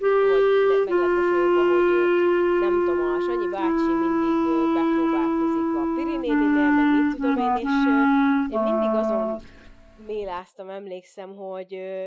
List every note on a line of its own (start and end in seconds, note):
0.00 0.87 G4
0.87 3.56 F4
3.57 6.25 E4
6.25 7.15 D4
7.16 7.36 C#4
7.36 7.58 B3
7.62 8.50 C#4
8.50 9.39 A3